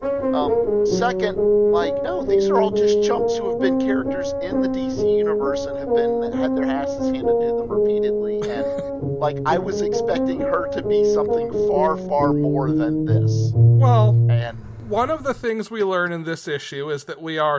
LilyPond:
\new Staff \with { instrumentName = "tuba" } { \time 4/4 \tempo 4 = 133 cis'8 c'8 ais8 gis8 fis4 gis4 | cis'4 g4 gis4 ais4 | c'4 cis'4 c'4 gis4 | cis'4 ais4 c'4 cis'8 c'8 |
ais4 gis2 cis'4 | cis4 fis8 gis8 ais8 c'8 cis'4 | gis4 ais8 gis8 fis4 d4 | dis4 a,4 ais,2 | }